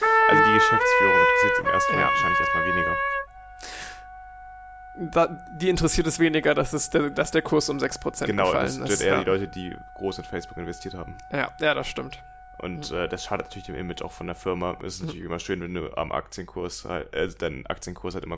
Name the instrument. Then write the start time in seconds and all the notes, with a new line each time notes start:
trumpet
0.01 A4
0.79 B4
1.64 C#5
3.25 F#5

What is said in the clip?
Also die Geschäftsführung interessiert es im ersten Moment ja. wahrscheinlich erstmal weniger. Da, die interessiert es weniger, dass, es der, dass der Kurs um 6% genau, gefallen ist. Genau, das sind eher ja. die Leute, die groß in Facebook investiert haben. Ja, ja, das stimmt. Und äh, das schadet natürlich dem Image auch von der Firma. Es ist natürlich immer schön, wenn du am Aktienkurs halt, äh, dein Aktienkurs halt immer